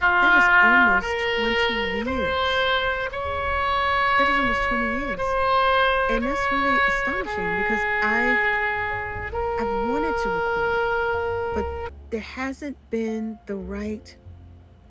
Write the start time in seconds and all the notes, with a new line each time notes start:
0.00 F4
1.01 A#4
2.05 C5
3.12 C#5
5.17 C5
6.20 C#5
7.25 G#4
9.32 A#4